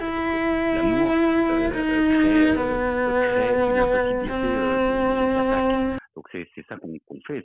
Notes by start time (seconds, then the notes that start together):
0.00 E4
1.73 D#4
2.56 B3
4.29 C4